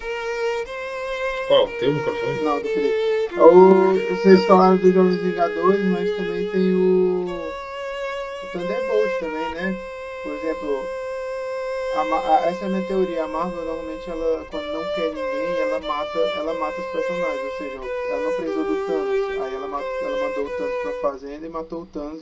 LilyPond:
\new Staff \with { instrumentName = "violin" } { \time 4/4 \tempo 4 = 91 ais'4 c''4. ais'4. | a'4 f'4 ais'4 gis'4~ | gis'2. cis''4~ | cis''4 c''4 ais'8 c''4.~ |
c''1~ | c''2 d''4 c''4 | d''4 c''2 b'4 | g'2 c''4 b'4 | }